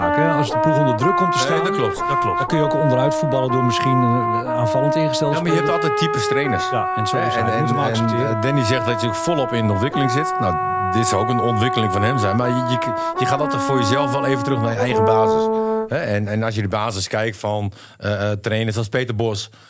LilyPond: \new Staff \with { instrumentName = "trombone" } { \time 4/4 \tempo 4 = 121 d'4 dis'4 f'4 g'4 | f'4 dis'2 f'4~ | f'4 dis'2 gis'4~ | gis'4 fis'2. |
e'1 | fis'1~ | fis'4 e'4. fis'8 cis'4~ | cis'4.~ cis'16 b16 a2 | }